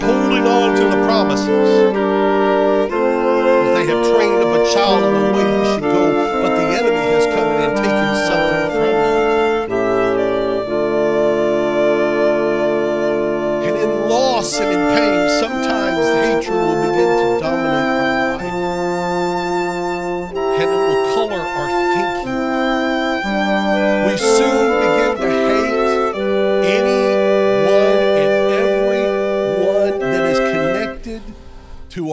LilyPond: <<
  \new Staff \with { instrumentName = "violin" } { \time 4/4 \tempo 4 = 62 g'4. a'8 ais'4 c''4 | d''4. dis''8 f''2 | g''4 f''4 e''8 d''4.~ | d''2. f''4 |
g''4 a''4 g''4 a''4~ | a''4 ais''4 a''4 g''4~ | g''4 f''4 e''4 d''4~ | d''2. e''4 | }
  \new Staff \with { instrumentName = "clarinet" } { \time 4/4 d'2 g'4 f'4~ | f'4 g'4 a'4 ais'4~ | ais'4 a'4 g'4 f'4~ | f'2. a'4 |
c''1~ | c''1~ | c''8 b'8 a'4 g'8 a'8 b'4~ | b'2. c''4 | }
  \new Staff \with { instrumentName = "horn" } { \time 4/4 ais4. c'8 d'4 c'4 | ais2 f'8 dis'8 d'4~ | d'2 cis'4 a4~ | a2. d'4 |
e'4 f'4 e'4 f'4~ | f'4 g'4 f'4 e'4 | d'4 c'8 d'8 e'8 fis'8 g'4~ | g'1 | }
  \new Staff \with { instrumentName = "bassoon" } { \time 4/4 g2. a4 | ais4 g4 d'8 c'8 ais8 a8 | g8 e8 a4 a,4 d4~ | d2. d'4 |
c'8 ais8 a8 ais8 c'4 f4~ | f4 e'4 f'4 c'4 | g4 a8 b8 c'4 g4~ | g2. c'4 | }
>>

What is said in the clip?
holding on to the promises because they have trained up a child in the way he should go, but the enemy has come in and taken something from you. And in loss and in pain, sometimes hatred will begin to dominate our life. And it will color our thinking. We soon begin to hate anyone and every one that is connected to